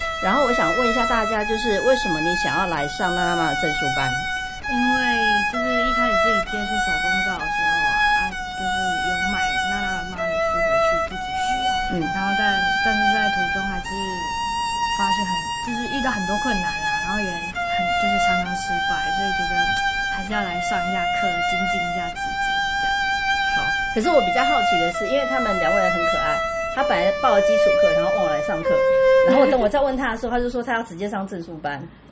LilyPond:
\new Staff \with { instrumentName = "violin" } { \time 4/4 \tempo 4 = 65 e''4. gis''4. fis''4~ | fis''4 gis''4 e''4 fis''4 | gis''4 fis''2 e''4 | fis''4 g''2 ais''4~ |
ais''4 gis''2 f''4 | g''2 f''2 | g''2 f''4 e''4~ | e''4 d''2 c''4 | }